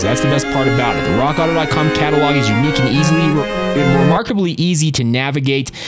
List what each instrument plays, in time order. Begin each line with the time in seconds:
0.00 cello C4, viola D#4, violin G#4 D#5
0.42 viola C#4, cello C#4, violin F5
0.87 cello C4
1.26 cello A#3, violin A#4 F#5
1.66 cello C4, viola D#4, violin G#4
2.08 viola C#4, cello C#4, violin F5
2.50 cello A#3, violin A#4
2.63 violin F#5
2.70 violin C5
2.92 cello F3, viola G#4, violin C#5 G#5
3.17 cello F#3
3.34 cello G#3, violin C5 D#5
3.54 cello F#3
3.76 cello F3, viola A4, violin F5
3.96 violin D#5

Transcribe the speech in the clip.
That's the best part about it. The rockauto.com catalog is unique and easily remarkably easy to navigate.